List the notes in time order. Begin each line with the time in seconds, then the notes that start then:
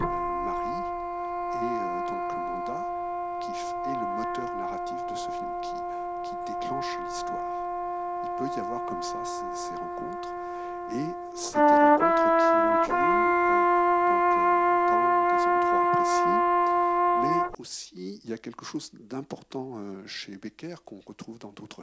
0.00 F4
11.53 D4
12.00 E4
12.89 F4